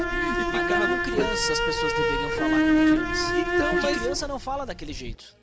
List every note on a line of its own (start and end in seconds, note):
0.00 1.18 F4
1.21 2.37 A#4
2.37 2.96 D#4
2.97 4.14 F4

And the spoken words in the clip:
sabe? E Mas nem com criança as pessoas deveriam falar como criança. Então, Porque mas. criança não fala daquele jeito.